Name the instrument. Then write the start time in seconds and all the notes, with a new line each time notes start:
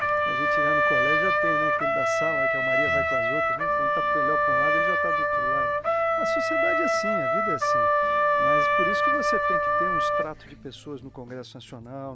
trumpet
0.00 D5
1.80 E5
3.59 D5
5.84 E5
7.60 D5